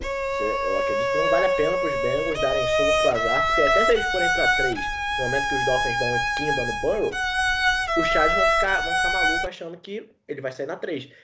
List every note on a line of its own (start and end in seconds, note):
0.02 2.35 C#5
2.35 3.14 D#5
3.15 3.94 E5
3.95 4.74 F#5
4.75 7.11 G#5
7.11 7.87 F#5
7.87 8.66 E5
8.67 9.46 F#5